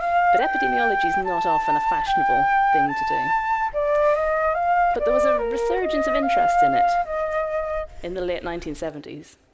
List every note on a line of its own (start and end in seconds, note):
0.00 0.39 F5
0.39 1.22 G5
1.24 2.06 A5
2.06 2.87 G5
2.87 3.70 A5
3.73 4.15 D5
4.15 4.54 D#5
4.54 4.96 F5
4.99 5.38 D5
5.38 5.79 A#4
5.81 6.22 D#5
6.22 7.05 F5
7.05 7.88 D#5